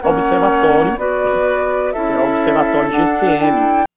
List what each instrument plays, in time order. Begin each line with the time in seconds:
0.00 bassoon A#3, clarinet C#4, oboe C#5, flute F#5
0.96 bassoon B3, clarinet F#4, oboe B4, flute D5
1.92 bassoon C#4, clarinet E4, oboe A4, flute E5
2.90 bassoon D4, clarinet D4, flute F#5
3.39 clarinet E4, flute G5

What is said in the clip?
observatório, né, que é o Observatório GCM,